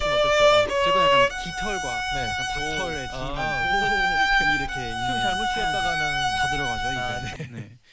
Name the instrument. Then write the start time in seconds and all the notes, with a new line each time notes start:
violin
0.00 D5
0.69 C#5
1.29 F#5
3.35 G5
4.68 F#5